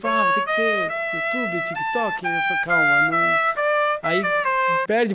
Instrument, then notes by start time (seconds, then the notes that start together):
trumpet
0.03 C#5
0.46 D#5
0.89 E5
1.75 A5
2.23 G5
2.68 F5
3.11 E5
3.56 D5
4.03 E5
4.22 D5
4.44 C5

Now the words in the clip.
fala, ah, ter que ter YouTube, TikTok. Eu falo, calma, não. Aí perde